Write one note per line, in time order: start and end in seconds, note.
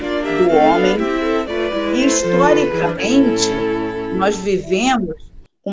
0.00 0.50 A#3
0.00 0.48 D4
0.00 0.22 F4
0.00 0.24 D5
0.22 0.47 G4
0.22 0.48 E5
0.48 0.74 A3
0.48 0.72 C4
0.48 0.97 A4
0.48 0.98 F5
0.72 0.98 B3
0.72 0.96 D4
0.96 1.46 C4
0.96 1.46 E4
0.96 1.21 G4
0.96 1.46 E5
1.21 1.46 A4
1.46 1.71 A3
1.46 1.72 F4
1.46 2.21 B4
1.46 1.96 D5
1.72 1.98 G#3
1.72 2.21 E4
1.98 2.23 A3
1.98 2.45 C5
2.21 2.46 F3
2.21 2.71 F4
2.21 2.70 A4
2.45 2.71 D3
2.45 2.94 B4
2.70 2.96 E3
2.70 2.84 E4
2.70 2.95 G#4
2.84 2.96 D4
2.96 4.44 A2
2.96 4.45 C#4
2.96 4.45 E4
2.96 4.46 A4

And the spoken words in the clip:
do homem. E historicamente, nós vivemos um